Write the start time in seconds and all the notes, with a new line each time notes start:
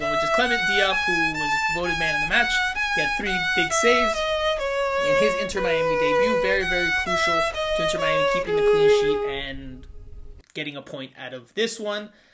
0.00 E5
0.43 F#5
0.90 G#5
1.34 A5
1.83 G#5
2.31 F#5
2.75 G#5
3.25 F#5
3.70 E5
4.14 D#5
4.58 C#5
5.55 B4
6.60 F#5
7.05 E5
7.54 D#5
7.98 C#5
8.46 G#4